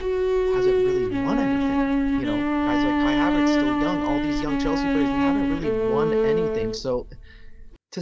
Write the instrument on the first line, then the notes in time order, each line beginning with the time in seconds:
viola
0.00 F#4
1.10 C#4
2.23 D4
4.47 C#4
5.63 A3